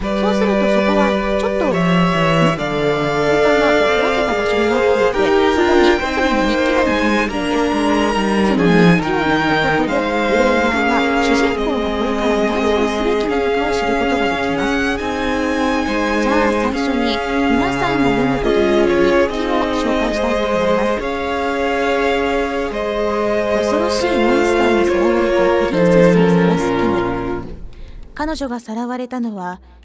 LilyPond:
<<
  \new Staff \with { instrumentName = "violin" } { \time 4/4 \tempo 4 = 70 d''2 e''4 f''4~ | f''2 g''2 | gis''8 ais''4. gis''8 g''4 f''8~ | f''4. dis''2 f''8~ |
f''4 fis''8 gis''2 f''8~ | f''4. dis''8 cis''8 dis''4.~ | dis''8 f''2 dis''4. | f''4 cis''4 c''8 ais'4. | }
  \new Staff \with { instrumentName = "violin" } { \time 4/4 b'2 cis''4 d''4~ | d''4. c''8 ais'4 c''4~ | c''8 ais'4. gis'8 ais'4 c''8~ | c''8 gis'2.~ gis'8~ |
gis'2~ gis'8 c''4 gis'8~ | gis'2.~ gis'8 c''8~ | c''8 cis''2 c''4.~ | c''4. ais'8 a'4 f'4 | }
  \new Staff \with { instrumentName = "viola" } { \time 4/4 g'2. a'4~ | a'4 gis'4 g'8 f'8 dis'4~ | dis'8 d'4 dis'2~ dis'8~ | dis'8 cis'4 c'2 cis'8~ |
cis'4. dis'2 cis'8~ | cis'4. f'4 dis'4 gis'8~ | gis'1 | f'2 dis'8 cis'4. | }
  \new Staff \with { instrumentName = "cello" } { \time 4/4 g2 f8 e8 d4 | d'8 c'8 ais4 dis'8 d'8 c'8 ais8 | gis8 ais8 gis8 g8 f8 dis4 gis8~ | gis8 ais4 gis2 cis'8~ |
cis'4. c'4 gis4 cis'8~ | cis'8 cis4 cis'4 c'4 gis8~ | gis8 cis'2 gis4. | a4 ais4 f4 ais,4 | }
>>